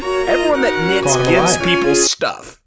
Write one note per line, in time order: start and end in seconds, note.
0.00 0.53 A#3
0.00 0.26 F#4
0.00 0.26 C#5
0.00 0.53 A#5
0.26 0.52 F4
0.26 0.51 D#5
0.51 0.79 D#4
0.51 1.57 F#4
0.51 1.04 A#4
0.51 1.03 F#5
0.79 1.04 C#4
1.03 1.57 B3
1.03 1.59 D#5
1.03 2.07 G#5
1.59 2.07 C#4
1.59 2.07 F4
1.59 1.85 C#5
1.85 2.07 G#4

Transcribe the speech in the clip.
Everyone that knits Calling him a gives people stuff.